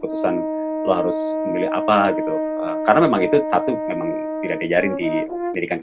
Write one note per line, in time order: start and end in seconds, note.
0.00 4.73 D#4
4.76 5.01 C#4
5.01 5.28 D#4
5.30 5.55 F4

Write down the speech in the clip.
keputusan lo harus memilih apa gitu uh, karena memang itu satu memang tidak diajarin di pendidikan